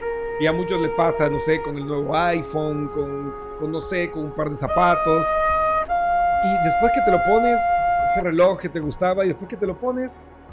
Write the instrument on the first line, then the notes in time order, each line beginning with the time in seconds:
flute
0.00 A#4
1.73 G#4
4.66 D#5
5.88 F5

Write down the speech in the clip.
Y a muchos le pasa, no sé, con el nuevo iPhone, con, con no sé, con un par de zapatos. Y después que te lo pones, ese reloj que te gustaba y después que te lo pones,